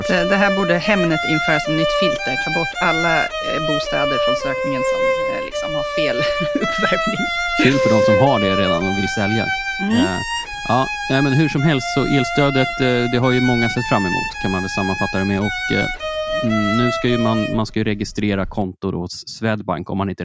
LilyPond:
\new Staff \with { instrumentName = "violin" } { \time 4/4 \tempo 4 = 109 d''4. dis''8 f''4 d''4 | g''4 f''4 dis''4 d''4 | c''2 d''2 | e''4 f''4 c''4 d''4 |
g''2 ais''4 gis''4~ | gis''4 f''2. | fis''4 a''4 gis''2 | fis''4 dis''4 e''4 dis''4 | }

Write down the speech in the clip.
att eh, det här borde Hemnet införa som nytt filter. Ta bort alla eh, bostäder från sökningen som eh, liksom har fel uppvärmning. Chill för de som har det redan och vill sälja. Mm. Ja, men hur som helst, så elstödet det har ju många sett fram emot, kan man väl sammanfatta det med. Och, mm, nu ska ju man, man ska ju registrera konto hos Swedbank, om man inte